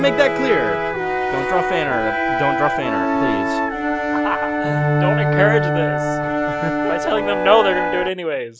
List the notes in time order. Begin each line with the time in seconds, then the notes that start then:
0.00 E4 G#4 B4 E5
0.94 D#4 F#4 F#5
1.88 E4 G5
2.80 C#4 A4 A5
3.70 D4 F#5
4.63 D3
6.26 D4
7.14 B3 B4 G#5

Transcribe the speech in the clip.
make that clear. Don't draw fan art don't draw fan art please Don't encourage this. By telling them no, they're going to do it anyways.